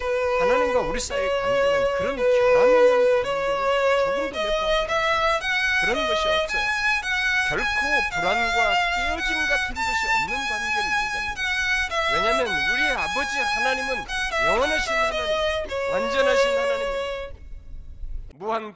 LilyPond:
\new Staff \with { instrumentName = "violin" } { \time 4/4 \tempo 4 = 111 b'2 cis''2 | b'2 cis''2 | dis''4 e''4 fis''4 dis''4 | gis''4 fis''4 gis''4 f''4~ |
f''4 fis''4 a''4 gis''4~ | gis''4 fis''4 e''4 fis''4 | gis''2 fis''8 e''8 fis''8 e''8 | dis''4 cis''2. | }